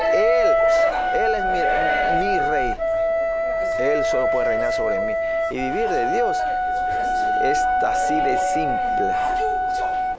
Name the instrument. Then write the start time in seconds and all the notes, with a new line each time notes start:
flute
0.00 E5
0.90 F#5
2.77 E5
5.55 F#5